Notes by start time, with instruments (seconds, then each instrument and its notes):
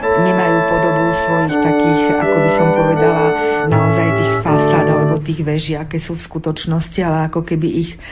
0.00 tuba A3, trombone E4, horn C#5, trumpet A5
1.48 tuba D4, trombone D4, horn A4, trumpet F#5
2.21 tuba G3, horn B4, trumpet E5
2.58 trumpet F#5
2.75 trumpet G5
2.94 tuba A3, horn A4, trumpet F#5
3.69 tuba A2, trombone C#4, trumpet E5
4.07 horn G4
4.44 tuba D3, trombone A3, horn F#4, trumpet D5